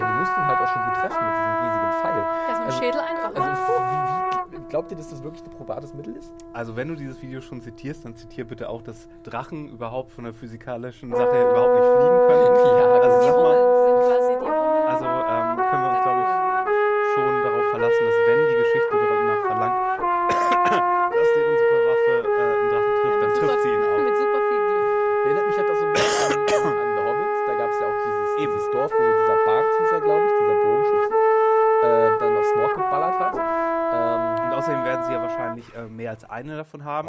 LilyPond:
\new Staff \with { instrumentName = "trombone" } { \time 4/4 \tempo 4 = 54 fis'4 e'2 fis'4 | e'1~ | e'2 b2~ | b4 dis'8 e'8 fis'4 gis'4 |
ais'4 gis'8 fis'8 f'4 ais'4 | gis'1~ | gis'2 a'4 gis'4 | a'4 gis'8 fis'8 e'2 | }